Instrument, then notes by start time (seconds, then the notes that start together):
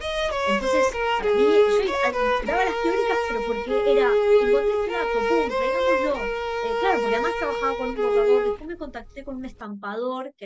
violin
0.00 D#5
0.31 C#5
0.61 C5
0.92 A#4
1.22 G#4
1.87 C#5
2.12 B4
2.45 A#4
3.67 G#4
4.89 A#4
5.49 C5
6.14 A#4
7.95 G#4